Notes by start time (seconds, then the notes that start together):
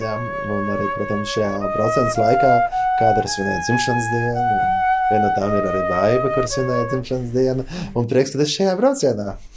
0.00 C#5
1.59 D#5
2.14 F5
2.69 F#5
3.24 G#5
4.32 F#5
5.40 D#5
6.49 C#5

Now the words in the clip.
Jā. Un arī, protams, šajā braucienas laikā kāda ir svinēta dzimšanas diena. Un... Viena no tām ir arī baiva, kuras svinēja dzimšanas dienu, un prieks, ka es šajā braucienā.